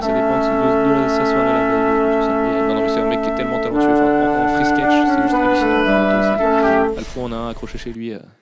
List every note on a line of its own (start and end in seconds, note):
0.00 3.72 A3
0.00 3.69 C#4
0.00 5.31 A4
0.00 3.73 E5
3.69 4.78 D3
3.69 6.34 D4
3.69 5.81 F#5
4.78 5.05 D4
5.06 5.29 C#4
5.29 5.56 B3
5.29 6.38 B4
5.60 5.85 A3
5.81 6.38 G3
5.81 6.87 E5
6.38 6.95 A3
6.38 6.91 C#4
6.38 6.62 A4
6.62 6.88 G4